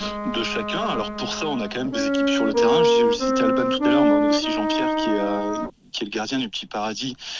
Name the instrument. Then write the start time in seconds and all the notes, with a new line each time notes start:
bassoon
0.00 G#3
1.90 C#4
2.53 A#3
3.19 C4
3.79 D4
4.41 D#4